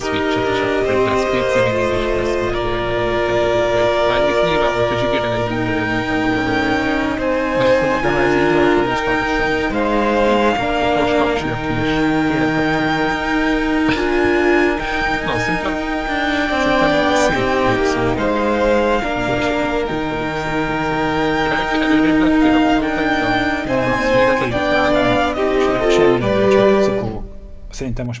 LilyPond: <<
  \new Staff \with { instrumentName = "violin" } { \time 4/4 \tempo 4 = 71 dis''2. d''4~ | d''2~ d''8 g''4.~ | g''8 gis''2 g''4 f''8~ | f''4. g''2~ g''8~ |
g''8 gis''4 g''8 gis''8 g''4.~ | g''4. f''2 g''8~ | g''2~ g''8 f''8 g''4 | gis''4 g''8 f''8 dis''4 d''4 | }
  \new Staff \with { instrumentName = "violin" } { \time 4/4 ais'4 c''2 ais'4~ | ais'1~ | ais'8 c''4 ais'2 c''8~ | c''8 ais'2.~ ais'8~ |
ais'2.~ ais'8 d''8~ | d''8 g'4 c''4 ais'4.~ | ais'1 | c''4 d''4 g'8 a'8 b'4 | }
  \new Staff \with { instrumentName = "viola" } { \time 4/4 g'2 f'2~ | f'2~ f'8 dis'4.~ | dis'4. f'4 dis'4.~ | dis'8 d'4 dis'2~ dis'8~ |
dis'8 f'4 dis'2 d'8~ | d'8 dis'2 d'4 dis'8~ | dis'1~ | dis'4 d'4 dis'8 f'8 g'4 | }
  \new Staff \with { instrumentName = "cello" } { \time 4/4 dis'8 d'8 c'8 ais8 a4 ais4~ | ais2~ ais8 dis'4 cis'8~ | cis'8 c'4 d'4 dis'4 gis8~ | gis8 ais4 dis2 dis'8~ |
dis'8 d'4 dis'4. d'8 c'8 | b8 c'8 ais8 gis4 ais4 dis8~ | dis4. dis'4. d'4 | c'4 b4 c'4 g4 | }
>>